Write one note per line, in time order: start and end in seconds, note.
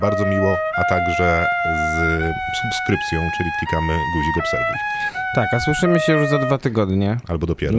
0.00 0.72 D#5
0.72 2.19 F5
2.19 2.91 F#5
2.91 3.65 G#5
3.65 4.38 A#5
4.38 4.73 E5
4.73 5.10 G#5
5.13 5.84 F#5
5.84 6.57 D#5